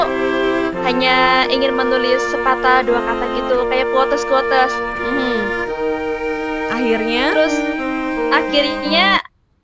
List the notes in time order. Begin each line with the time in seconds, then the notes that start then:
0.00 C3 E4 G4 C5
0.71 F3 C4 F4 A4
1.41 A#3 D5
2.83 A3 C4 D#5
3.55 A#3 D5
4.94 A#2 F4 A#4
5.65 D#3 D#4 G5
6.36 D#4
7.44 D4
7.76 C4 C5
8.15 A#3
8.47 G#3
8.84 G3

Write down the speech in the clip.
hanya ingin menulis sepatah dua kata gitu, kayak quotes-quotes. Mhm. Akhirnya, Terus akhirnya